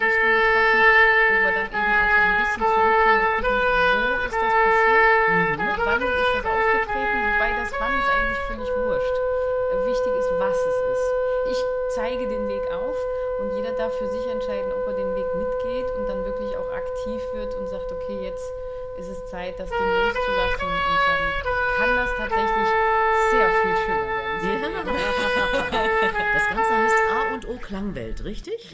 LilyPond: \new Staff \with { instrumentName = "oboe" } { \time 4/4 \tempo 4 = 70 a'2 gis'4 a'4 | b'4 a'4. gis'16 ais'16 b'8 a'8 | gis'4 cis''4 b'2~ | b'1~ |
b'1~ | b'2. ais'8 b'8 | cis''4 b'4 a'2~ | a'4 b'4 a'8 gis'8 a'4 | }